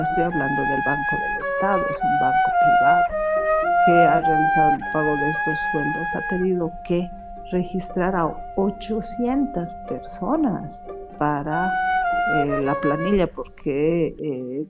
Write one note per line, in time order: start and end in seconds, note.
0.00 0.28 F#5
0.30 1.40 G#5
1.40 1.97 C#5
1.98 2.52 F#5
2.52 3.08 F5
3.09 3.64 D#5
3.64 4.20 F5
4.21 4.77 G5
4.80 6.44 G#5
6.44 11.49 F5
11.49 12.03 F#5
12.03 12.45 F5
12.47 12.61 D#5
12.63 13.20 C#5